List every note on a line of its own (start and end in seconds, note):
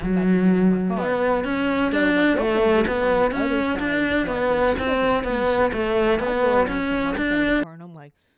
0.02 0.97 F#3
0.97 1.44 B3
1.44 1.92 C#4
1.92 2.37 D4
2.37 2.85 A3
2.87 3.31 B3
3.31 3.78 C#4
3.79 4.26 D4
4.26 4.74 B3
4.79 5.23 C4
5.23 5.71 B3
5.72 6.19 A3
6.19 6.66 B3
6.67 7.15 C#4
7.17 7.63 D4